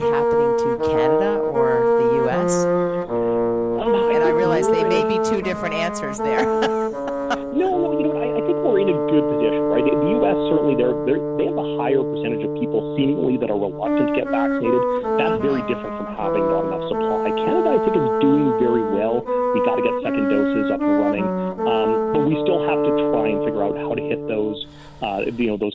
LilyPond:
\new Staff \with { instrumentName = "bassoon" } { \time 4/4 \tempo 4 = 78 ais4 dis4 ais4 f4 | ais,4 ais4 a4 gis4 | a4 cis4 d2~ | d1~ |
d2 d'8 cis'8 b8 a8 | gis4 e4 a2~ | a4 b4 cis'4 d'8 fis8 | a4 d2. | }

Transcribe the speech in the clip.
happening to Canada or the U.S.? Um, I and I realize they may a, be two different answers there. no, no. You know what? I, I, think we're in a good position, right? The, the U.S. certainly they're, they're they have a higher percentage of people seemingly that are reluctant to get vaccinated. That's uh-huh. very different from having not enough supply. Canada, I think, is doing very well. We got to get second doses up and running, um, but we still have to try and figure out how to hit those. Uh, you know those